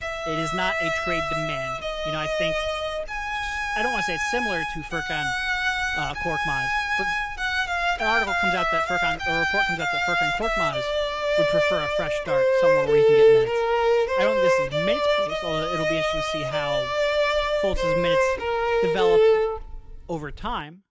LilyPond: \new Staff \with { instrumentName = "violin" } { \time 4/4 \tempo 4 = 98 e''2. dis''4~ | dis''4 gis''2. | fis''2 gis''2 | fis''8 f''8 g''8 f''8 e''8 f''8 g''4 |
f''4 e''8 d''2~ d''8 | c''4 a'4 ais'4 c''4 | d''4 dis''2 d''4~ | d''4 c''4 ais'4 a'4 | }